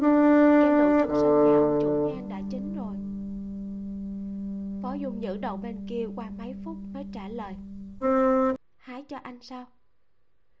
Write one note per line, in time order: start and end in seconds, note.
0.00 1.07 D4
1.08 2.11 D3
2.11 8.00 G3
8.00 8.53 C4